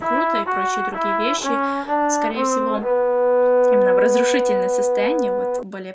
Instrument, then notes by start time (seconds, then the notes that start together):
trombone
0.00 E4
0.46 F#4
0.94 E4
1.42 C#4
1.86 D4
2.34 C4
2.81 B3